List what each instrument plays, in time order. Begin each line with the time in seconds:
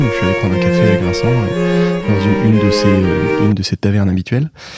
0.00 cello A#3, viola F4, violin A#4 C#5
0.50 cello F3, violin C5
0.75 violin A4
1.00 cello A#3, violin A#4 C#5
1.49 cello F3, violin G#4
2.01 cello G3, viola D#4, violin A#4
2.52 cello G#3, violin G#4 C5
3.01 cello D#3, violin G4 A#4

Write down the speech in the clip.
Donc je suis allé prendre un café avec Vincent dans une, une de ces euh, une de tavernes habituelles